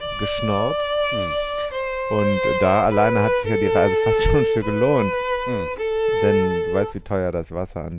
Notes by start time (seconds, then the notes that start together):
0.00 D5
1.71 C5
2.90 B4
3.44 A4
4.61 B4
5.77 A4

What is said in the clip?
geschnorrt. Hm. Und da alleine hat sich ja die Reise fast schon für gelohnt. Hm. Denn du weißt, wie teuer das Wasser an